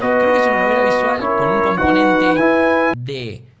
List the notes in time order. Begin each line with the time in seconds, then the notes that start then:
0.00 B3 F#4 B4 D#5
1.18 C#4 E4 A#4 C#5
1.77 D#4 F#4 B4 F#5
2.36 E4 G#5